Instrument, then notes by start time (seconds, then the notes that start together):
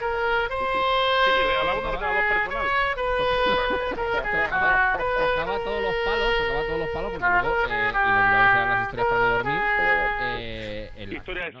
oboe
0.00 A#4
0.49 C5
2.00 G#4
2.49 C#5
2.96 B4
3.96 A#4
4.23 G#4
4.50 F#4
4.98 B4
5.45 A#4
7.20 F4
7.42 A#4
7.69 G#4
7.93 G4
8.96 A#4
9.43 G#4